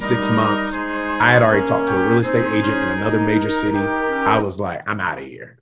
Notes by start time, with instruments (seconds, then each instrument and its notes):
0.00 bassoon G3, clarinet D#4, oboe A#4, flute D#5
0.71 bassoon G#3, oboe G#4, flute C5
1.46 bassoon A#3, clarinet C#4, flute C#5
1.85 oboe G4
2.21 bassoon C4, clarinet D#4, oboe G#4, flute C5
2.60 bassoon C#4
2.96 bassoon D#4, flute A#4
3.34 oboe A#4
3.72 bassoon D#3, oboe G4
4.07 clarinet C#4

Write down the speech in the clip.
six months, I had already talked to a real estate agent in another major city. I was like, I'm out of here.